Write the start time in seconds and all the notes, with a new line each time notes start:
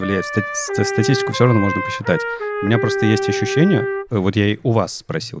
0.00 D5
0.68 G4
1.32 C5
2.05 A#4
2.39 G#4
2.72 G4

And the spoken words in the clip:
влияет? Стати- статистику все равно можно посчитать. У меня просто есть ощущение, э, вот я и у вас спросил,